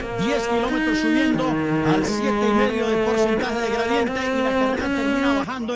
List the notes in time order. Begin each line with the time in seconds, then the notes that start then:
0.00 A#3
0.68 D#4
1.34 D#3
2.07 G#3
2.69 A3
3.42 A#3
4.07 C4
4.80 C#4